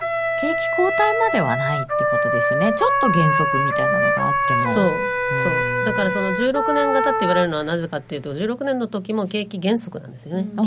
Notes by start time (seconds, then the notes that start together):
0.00 E5
1.88 D5
2.79 C#5
3.71 D5
4.18 C#5
4.64 B4
6.54 A4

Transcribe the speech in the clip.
景気後退まではないってことですよね。ちょっと減速みたいなのがあっても。そうそう。うんだからその16年型って言われるのはなぜかっていうと16年の時も景気減速なんですよね、うん。